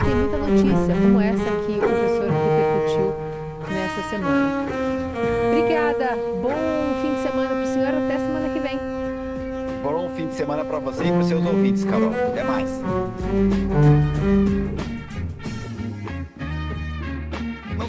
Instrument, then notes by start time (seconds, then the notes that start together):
double bass
0.01 G#3
0.46 G3
0.69 F3
0.92 G3
1.37 G#3
1.85 A#3
2.29 D#3
3.67 D#4
4.21 C#4
4.69 C4
5.13 A#3
6.52 C4
11.02 F3
11.45 G3
11.92 A3
12.11 B3
12.39 C4
12.82 F#3
13.27 G3
13.73 D3
14.19 G3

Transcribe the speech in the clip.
tem muita notícia, como essa que o professor repercutiu nessa semana. Obrigada, bom fim de semana para o senhor, até semana que vem. Bom fim de semana para você e para os seus ouvintes, Carol. Até mais. Não